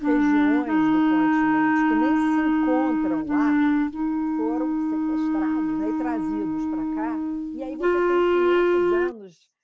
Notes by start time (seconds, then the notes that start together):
0.00 D4
0.64 D#4
3.25 D4
3.90 D#4
7.80 F4